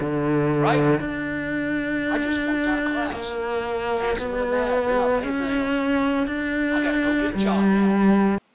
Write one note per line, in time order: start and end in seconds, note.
0.00 1.00 D3
1.00 3.10 D4
3.12 4.17 A#3
4.18 5.23 B3
5.23 6.26 C#4
6.26 7.32 D4
7.34 8.38 G3